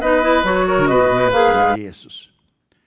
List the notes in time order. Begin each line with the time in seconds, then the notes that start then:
0.00 B3 D#4 B4 D#5
0.21 E4
0.43 F#3 F#4 C#5
0.67 A#4
0.86 B3 B4 D#5
1.31 A#3 G#4 F5
1.54 G#3